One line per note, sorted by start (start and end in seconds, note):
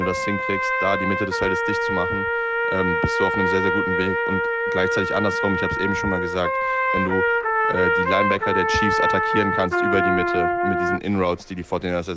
0.00 1.30 C5
1.30 6.41 A#4
6.43 7.09 C5
7.09 7.42 A#4
7.43 7.74 A4
7.74 8.05 A#4
8.05 8.38 C5
8.41 9.71 A4
9.71 11.03 F4